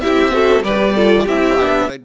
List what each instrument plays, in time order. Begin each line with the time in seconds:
0.00 cello C4, viola E4, violin G4 E5
0.31 viola F#4, violin A4
0.62 cello G3, viola G4, violin B4 D5
0.94 viola F4, violin A4
1.23 cello C4, viola E4, violin G4 E5
1.58 cello B3, viola D4